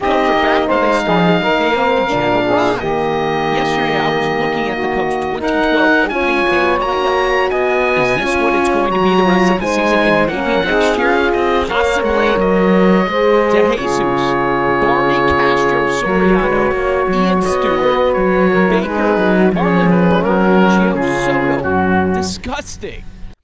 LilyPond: <<
  \new Staff \with { instrumentName = "oboe" } { \time 4/4 \tempo 4 = 86 dis''4 f''2. | dis''2.~ dis''8. fis''16~ | fis''8. gis''4 ais''4 gis''4~ gis''16~ | gis''8. ais''4 gis''4 fis''4 f''16~ |
f''16 dis''8 f''8 fis''8 dis''2 cis''16~ | cis''1~ | cis''4 dis''4 cis''4 b'4 | cis''8 b'8 ais'4 gis'4 fis'4 | }
  \new Staff \with { instrumentName = "saxophone" } { \time 4/4 g'4 c''8 gis'8 ais'4. gis'8 | g'2~ g'8. fis'4 ais'16~ | ais'8. cis''2 dis''4 cis''16~ | cis''4.~ cis''16 c''4 ais'8 gis'8.~ |
gis'8. cis''2 c''4 gis'16~ | gis'2. ais'8 b'8 | cis''4. b'4 ais'8 gis'8. fis'16 | gis'4 fis'4 f'4 fis'4 | }
  \new Staff \with { instrumentName = "horn" } { \time 4/4 dis'2~ dis'8 c'8 d'4 | ais2.~ ais8. dis'16~ | dis'8. f'4 fis'2 f'16~ | f'8. fis'8 f'8 dis'4 cis'8 dis'8 f'16~ |
f'8. ais'2 gis'4 f'16~ | f'2. fis'4~ | fis'2~ fis'8. e'16 dis'4 | cis'1 | }
  \new Staff \with { instrumentName = "cello" } { \time 4/4 c'8 ais8 gis8 f8 ais4 ais,4 | dis2.~ dis8. dis'16~ | dis'8. cis'8 b8 ais4 b4 cis'16~ | cis'8. fis4 gis4 ais8 c'8 cis'16~ |
cis'16 c'8 ais8 gis8 fis4 gis4 cis16~ | cis2. fis8 gis8 | ais8 fis8 b4 fis4 gis8 fis8 | f4 fis4 cis4 fis,4 | }
>>